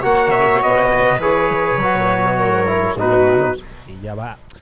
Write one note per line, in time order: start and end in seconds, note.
0.00 0.62 A#3
0.00 1.19 F#4
0.00 0.88 C#5
0.00 0.31 F#5
0.31 0.60 E5
0.62 1.18 B3
0.62 1.21 D#5
0.91 2.37 B4
1.18 1.76 E3
1.18 1.80 G#4
1.18 2.98 C#5
1.76 2.94 F#3
1.76 2.66 F#4
2.37 2.96 A#4
2.66 2.95 E4
2.97 3.56 B2
2.97 3.56 D#4
2.97 3.57 F#4
2.97 3.58 B4